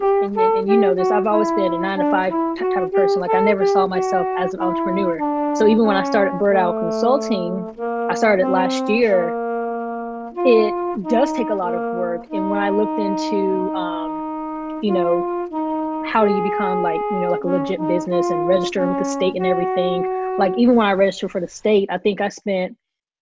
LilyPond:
\new Staff \with { instrumentName = "saxophone" } { \time 4/4 \tempo 4 = 93 g'8 a'8 g'8 fis'8 e'4 d'8 e'8 | fis'8 g'8 a'8 g'8 fis'4 e'4 | d'4 cis'4 a2 | ais4 c'4 ais2 |
f'4 dis'4 ais4 dis'4~ | dis'2. f'4 | dis'4 gis'2 cis'8 dis'8 | f'4 cis'4 fis'2 | }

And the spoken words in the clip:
and, and you know this I've always been a nine to five type of person like I never saw myself as an entrepreneur. So even when I started Bird Owl Consulting I started last year it does take a lot of work and when I looked into um, you know how do you become like you know like a legit business and registering with the state and everything like even when I registered for the state I think I spent